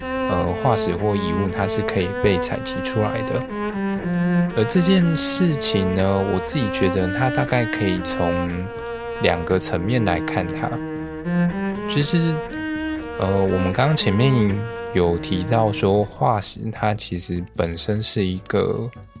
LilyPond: \new Staff \with { instrumentName = "cello" } { \time 4/4 \tempo 4 = 120 c'4 a4 gis4 a4 | b4 c'2 gis8 g8 | f4 ais8 c'8 cis'4 a4 | ais4 c'4 d'4 dis'4 |
c'4 ais2 dis4~ | dis2~ dis8 f8 g8 gis8 | ais4 dis'4 ais4 c'8 ais8 | gis4 ais4 dis2 | }